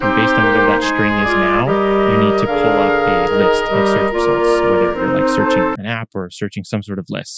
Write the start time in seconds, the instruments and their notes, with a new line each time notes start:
0.00 bassoon C4, clarinet D#4, oboe G4, flute C5
0.41 bassoon A#3
0.80 bassoon G#3, oboe G#4
1.23 clarinet F4, flute D5
1.64 bassoon G3, clarinet G4, oboe A#4, flute D#5
2.46 bassoon D3, clarinet G#4, flute F5
3.28 bassoon D#3, flute D#5
3.70 bassoon G3, clarinet G4
4.11 bassoon A#3, clarinet F4, flute D5
4.93 bassoon C4, clarinet D#4, flute C5
5.37 oboe A4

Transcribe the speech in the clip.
And based on whatever that string is now, you need to pull up a list of search results, whether you're like searching an app or searching some sort of list.